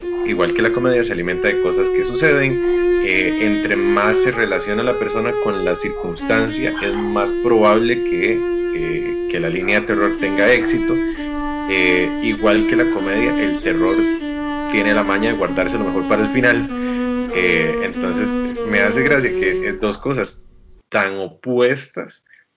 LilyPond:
\new Staff \with { instrumentName = "viola" } { \time 4/4 \tempo 4 = 97 f'2 fis'2 | f'4 dis'4 f'8 fis'8 gis'4~ | gis'2 cis'8 dis'8 f'4~ | f'1 |
e'8 d'8 e'4 d'2 | e'4 d'4 e'4 d'4~ | d'4 cis'2 b4 | ais4 b4 ais4 fis4 | }